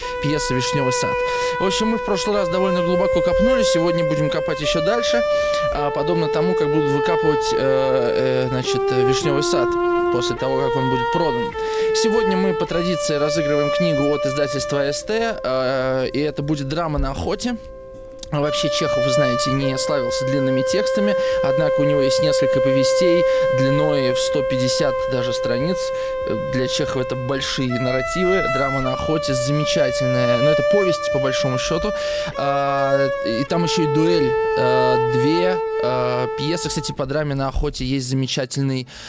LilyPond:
\new Staff \with { instrumentName = "violin" } { \time 4/4 \tempo 4 = 52 b'2 c''2 | d''4 a'2~ a'8 g'8 | f'4 ais'4 a'4 d''4~ | d''4 c''2. |
d''4 c''2.~ | c''1 | e''4 d''2. | cis''4 a'2. | }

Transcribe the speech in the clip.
пьеса «Вишневый сад». В общем, мы в прошлый раз довольно глубоко копнули, сегодня будем копать еще дальше, а, подобно тому, как будут выкапывать, э, э, значит, «Вишневый сад» после того, как он будет продан. Сегодня мы по традиции разыгрываем книгу от издательства СТ, э, и это будет драма на охоте. Вообще Чехов, вы знаете, не славился длинными текстами, однако у него есть несколько повестей длиной в 150 даже страниц. Для Чехова это большие нарративы. Драма на охоте замечательная. Но это повесть, по большому счету. А, и там еще и дуэль. А, две а, пьесы, кстати, по драме на охоте есть замечательный,